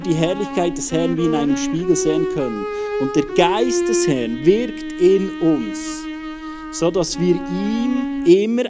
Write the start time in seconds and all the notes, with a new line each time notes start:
0.00 C#4
0.89 C4
1.17 A#3
1.46 C#4
1.80 F#4
2.39 G#4
3.28 F#4
3.56 F4
4.14 D#4
7.12 C#4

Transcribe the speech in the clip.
die Herrlichkeit des Herrn wie in einem Spiegel sehen können. Und der Geist des Herrn wirkt in uns, so dass wir ihm immer